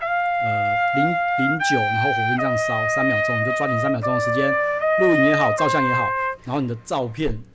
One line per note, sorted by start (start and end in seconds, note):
0.00 1.59 F5
1.59 2.37 G5
2.37 3.97 D#5
4.01 4.80 D5
4.80 5.58 D#5
5.58 6.38 C5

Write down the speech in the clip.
呃，零零九，然后火焰这样烧三秒钟，你就抓紧三秒钟的时间，录影也好，照相也好，然后你的照片、